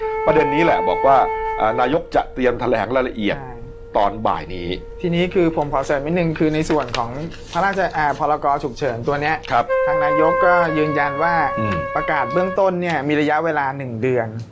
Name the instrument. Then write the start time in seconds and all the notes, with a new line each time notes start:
flute
0.00 A4
1.94 A#4
9.68 C5
10.66 C#5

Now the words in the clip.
ประเด็นนี้แหละบอกว่าอ่านายกจะเตรียมแถลงรายละเอียดใช่ตอนบ่ายนี้ทีนี้คือผมขอเสริมนิดนึงคือในส่วนของพระราชอาพรกฉุกเฉินตัวเนี้ยครับทางนายกก็ยืนยันว่าอืมประกาศเบื้องต้นเนี่ยมีระยะเวลาหนึ่งเดือน